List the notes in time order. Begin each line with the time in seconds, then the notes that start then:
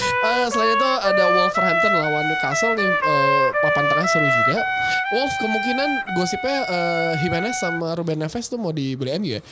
0.00 B4
0.50 C#5
1.03 D5
1.54 E5
2.02 F#5
2.51 E5
2.77 D5
3.01 C5
3.53 D5
4.03 E5
4.56 F#5
5.04 G5
6.06 F#5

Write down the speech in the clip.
Eh, selain itu ada Wolverhampton lawan Newcastle nih eh, papan tengah seru juga. Wolves kemungkinan gosipnya eh, Jimenez sama Ruben Neves tuh mau dibeli MU ya.